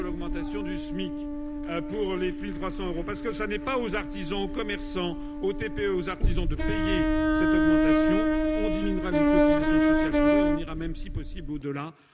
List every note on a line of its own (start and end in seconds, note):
0.00 6.55 D4
6.58 9.10 D#4
9.11 9.60 D4
9.60 10.10 D#4
10.11 10.62 D4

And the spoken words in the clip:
l'augmentation du SMIC euh, pour les 1300 euros. Parce que ce n'est pas aux artisans, aux commerçants, aux TPE, aux artisans de payer cette augmentation. On diminuera les cotisations sociales pour eux et on ira même, si possible, au-delà